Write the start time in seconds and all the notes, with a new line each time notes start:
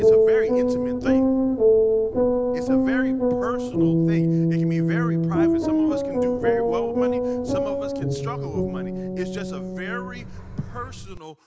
0.00 A3
0.48 B3
1.04 C4
1.58 A3
2.14 B3
2.66 C4
3.19 B3
3.73 E3
5.34 E4
5.62 D#4
5.87 C#4
6.14 B3
6.42 A#3
6.94 B3
7.48 C#4
8.01 C#3
8.54 F#3